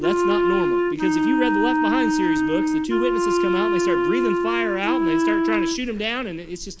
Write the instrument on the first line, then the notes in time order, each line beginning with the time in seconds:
clarinet
0.00 F4
0.96 D#4
2.87 F4
4.82 E4